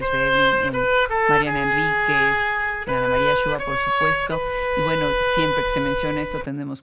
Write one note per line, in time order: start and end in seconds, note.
0.00 0.71 C5
0.72 1.08 B4
1.09 1.45 A4
1.45 2.87 G#4
2.87 3.58 B4
3.58 4.30 C#5
4.30 6.44 B4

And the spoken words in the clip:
Schweblin, en Mariana Enríquez, Ana María Shua, por supuesto. Y bueno, siempre que se menciona esto, tendremos